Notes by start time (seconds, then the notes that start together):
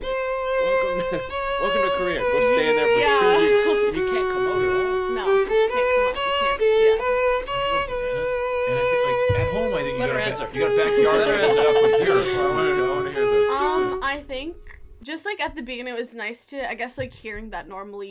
0.02 C5
1.29 C#5
2.18 B4
2.61 A#4
3.05 G#4
3.95 F#4
5.24 G4
5.48 A4
5.69 B4
6.14 C#5
6.59 A4
6.99 B4
7.46 C#5
7.87 B4
10.28 A4
10.54 G#4
11.39 A4
12.05 G4
12.24 F#4
13.14 G#4
13.59 F#4